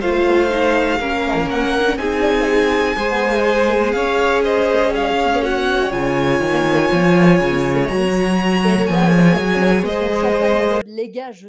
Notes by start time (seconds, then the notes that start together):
0.00 A3 F4 C5 F5
0.49 D#4
0.99 A#3 C#4 A#4
1.50 F#5
1.96 C4 D#4 G#4 G#5
2.96 G#3 G#4 C5
3.92 C#4 C#5 F5
4.43 C5 D#5
4.94 C#5 F5
5.41 F#4 F#5
5.90 C#3 F4 G#5
6.40 D#3
6.91 F3
7.40 C#3
7.87 F#3 F#4 A#5
8.86 F3 G#4 G#5
9.37 F#3
9.82 G#3 C5 D#5